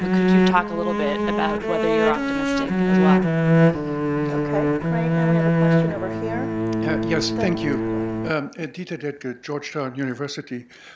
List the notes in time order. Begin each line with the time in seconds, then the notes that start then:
0.00 F#3
0.54 G#3
1.61 A3
2.14 C#4
2.69 F#3
3.23 E3
3.74 D3
4.82 E3
5.93 A2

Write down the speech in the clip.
but could you talk a little bit about whether you're optimistic as well? Okay, great. Now we have a question over here. Uh, yes, then thank you. Um, uh, Dieter Dettke, Georgetown University.